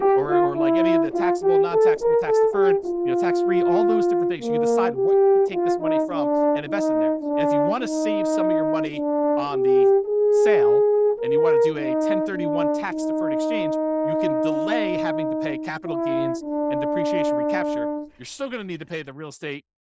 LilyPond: \new Staff \with { instrumentName = "horn" } { \time 4/4 \tempo 4 = 106 g'8 f'8 e'4 f'8 g'8 a'8 ais'8 | a'8 g'8 f'2~ f'8. ais16~ | ais8. g'4 f'8 dis'8 d'4 dis'16~ | dis'8. d'4 dis'2 d'16~ |
d'8. g'4 gis'2 ais'16~ | ais'8. dis'4 d'4 dis'4~ dis'16~ | dis'1 | e'4 d'2. | }